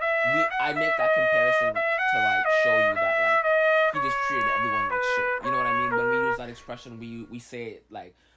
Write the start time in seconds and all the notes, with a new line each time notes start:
0.00 E5
0.50 F#5
0.75 E5
0.98 D#5
1.74 E5
1.98 F#5
2.45 D#5
2.95 E5
3.43 D#5
3.94 C#5
4.90 B4
5.43 C#5
5.91 A#4